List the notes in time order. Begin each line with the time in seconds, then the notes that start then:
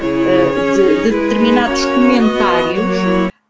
0.00 C#3 E4 G#4 C#5
0.53 C#4
0.81 D#4
1.09 G#3 E4 B4
1.39 D#4
1.65 A#3 C#4 F#4 C#5
2.19 B3 D#5
2.74 F#3 A#3 C#5
3.04 E4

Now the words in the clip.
de, de determinados comentários